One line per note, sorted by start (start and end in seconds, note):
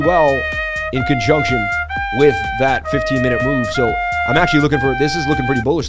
0.00 0.94 D#5
0.94 1.88 F5
1.88 2.82 G5
2.84 3.73 D#5
3.73 4.67 F5
4.71 5.64 G5